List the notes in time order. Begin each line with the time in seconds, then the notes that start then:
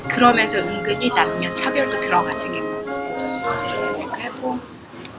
0.00 C#3 C#4 G#4 F5
0.30 D#3
0.58 F3
0.88 C#3
1.13 G#3 C4 D#5
2.83 C#4 F5
3.12 C4 D#4
3.42 A#3 F4 C#5
3.71 G#3 C5